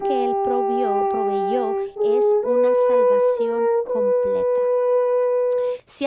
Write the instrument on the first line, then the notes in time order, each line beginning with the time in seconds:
horn
0.00 G4
1.96 G#4
2.43 B4
3.37 A#4
3.86 B4